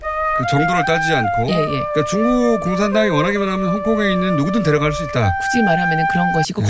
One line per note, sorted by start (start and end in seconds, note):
0.02 0.42 D#5
0.42 0.82 F5
0.82 1.23 G5
1.23 1.44 F5
1.47 1.67 D#5
1.67 2.91 D5
2.91 3.32 C5
3.34 5.21 D5
5.21 6.45 G5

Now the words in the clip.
그 정도를 따지지 않고 예, 예. 그러니까 중국 공산당이 원하기만 하면 홍콩에 있는 누구든 데려갈 수 있다. 굳이 말하면 그런 것이고 네.